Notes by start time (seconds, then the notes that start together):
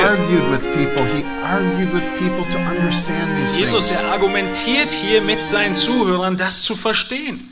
0.00 G#3 G#4 C5 D#5
0.29 F#4 A#4
0.59 C#4 F4 G#4 F5
0.91 C4 D#4
1.20 A#3 C#4 A#4 G5
1.80 C4 D#4 C5
2.42 F3 C4 G#5
2.71 D4
3.00 G3 D#4 A#4 G5
3.59 G#3 C5 F5
4.22 A#3 D4 A#4
4.83 D#3 D#4 G5
5.46 D4